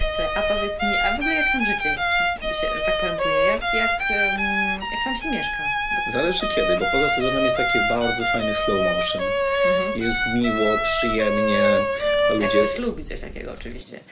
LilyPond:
\new Staff \with { instrumentName = "violin" } { \time 4/4 \tempo 4 = 150 dis''2 f''4 g''4 | gis''8 g''8 f''4 dis''2 | cis''4 f''4 g''4 gis''4 | ais''4 gis''2. |
dis''4 f''4 dis''4 f''4 | fis''8 f''8 dis''2 cis''4~ | cis''4 fis''4 e''2 | cis''2 d''4 cis''4 | }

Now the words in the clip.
A powiedz mi, a w ogóle jak tam życie się, że tak powiem, płynie? Jak, jak, jak tam się mieszka? Bo... Zależy kiedy, bo poza sezonem jest taki bardzo fajny slow motion. Mhm. Jest miło, przyjemnie. Ludzie... Jak ktoś lubi coś takiego oczywiście.